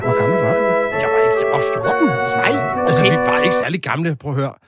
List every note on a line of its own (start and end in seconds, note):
0.00 0.91 G#3
0.00 0.91 E4
0.00 0.91 B4
0.00 1.82 E5
0.91 1.82 A3
0.91 1.35 A4
0.91 2.73 C#5
1.35 1.81 G4
1.82 2.73 A#3
1.82 3.63 F#4
1.82 2.51 F#5
2.52 2.75 E5
2.73 3.63 B3
2.73 3.63 B4
2.73 3.63 D5